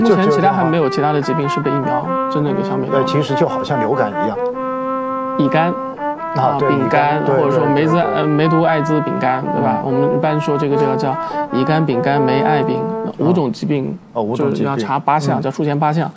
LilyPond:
\new Staff \with { instrumentName = "trombone" } { \time 4/4 \tempo 4 = 146 fis'2 g'4 e'8 f'8 | e'8 d'8 c'4 g4 c'4 | d'8 c'8 d'8 c'8 d'8 b8 c'4~ | c'2~ c'8 d'8 e'4 |
f'8 e'8 d'4 c'8 d'8 e'16 f'16 g'8~ | g'8 f'8 e'2 d'4 | b4 e'4 a4 e'8 d'8 | cis'4 b8 a2~ a8 | }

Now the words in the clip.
目前其他还没有。其他的疾病是被疫苗真正给消灭掉。其实就好像流感一样，乙肝啊丙肝或者说梅子呃梅毒艾滋丙肝，对吧？我们一般说这个这个叫乙肝、丙肝、梅艾丙五种疾病，哦五种就是要疾病查八项，叫术前八项。